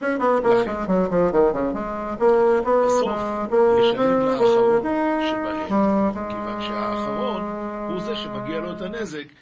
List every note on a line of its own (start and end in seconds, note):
0.01 0.19 C#4
0.19 0.41 B3
0.43 0.65 A#3
0.66 0.87 G#3
0.87 1.09 F#3
1.10 1.31 F3
1.31 1.52 D#3
1.52 1.73 C#3
1.73 2.17 G#3
2.19 2.63 A#3
2.64 3.04 B3
3.04 3.48 G#3
3.50 3.94 A#3
3.96 4.37 C4
4.37 4.81 A#3
4.82 5.69 D#4
5.69 6.13 G3
6.14 9.07 G#3